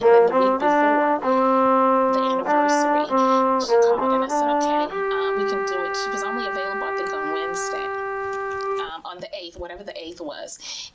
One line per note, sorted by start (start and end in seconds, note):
0.00 0.30 A#3
0.30 0.60 C4
0.60 1.21 D4
1.22 2.45 C4
2.46 3.08 D4
3.08 3.67 C4
3.67 3.97 A#3
3.99 4.28 C4
4.28 4.89 D4
4.90 8.88 G4